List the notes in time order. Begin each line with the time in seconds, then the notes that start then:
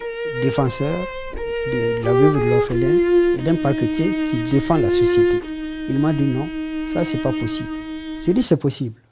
0.00 A#4
0.66 C5
1.36 A#4
2.03 G4
2.34 G#4
2.71 F4
3.38 D#4
4.73 F4
5.43 D#4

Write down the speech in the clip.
défenseur de la veuve de l'orphelin et d'un parquetier qui défend la société. Il m'a dit non, ça c'est pas possible. J'ai dit c'est possible.